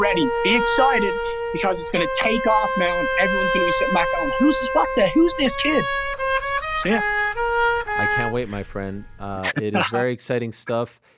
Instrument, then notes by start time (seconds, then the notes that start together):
oboe
0.00 A#4
1.93 C5
5.44 C#5
6.18 C5
6.40 C#5
6.61 D#5
6.89 G#4
7.35 A#4
7.86 G#4